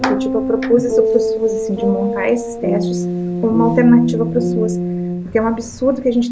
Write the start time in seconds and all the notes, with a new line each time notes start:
0.00 C4
0.88 A3
1.76 A#3
2.62 F3
3.51 E3
4.36 F3